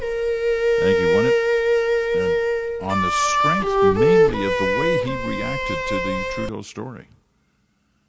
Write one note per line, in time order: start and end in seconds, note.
0.00 2.89 A#4
2.89 3.62 D5
3.62 3.95 G4
3.95 4.31 A4
4.33 5.05 B4
5.06 6.49 C5